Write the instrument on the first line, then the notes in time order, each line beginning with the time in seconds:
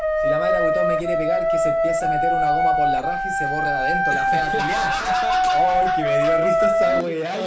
flute
0.00 D#5
1.02 E5
2.00 F#5
3.02 G5
5.02 F#5
6.00 E5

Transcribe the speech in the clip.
si la madre Agüitón me quiere pegar, que se empiece a meter una goma por la raja y se borre de adentro, la fea culiada. ¡Ay, que me dio risa esa weá!